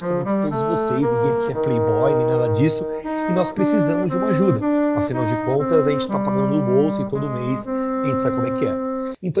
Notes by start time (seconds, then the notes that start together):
0.00 F3
0.24 G3
0.50 A3
1.01 A#3
1.52 D#3
3.03 D#4
3.56 D4
4.08 C4
4.59 D4
5.12 D#4
5.58 C4
6.08 G3
7.13 G#3
7.64 C4